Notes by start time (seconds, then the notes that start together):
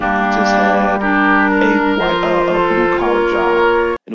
0.00 G3 A#3 D4 G4
0.99 D4 G4 A#4
1.51 A#4
1.98 F3 F4 C5
2.51 A4
2.99 A#3 A#4 C#5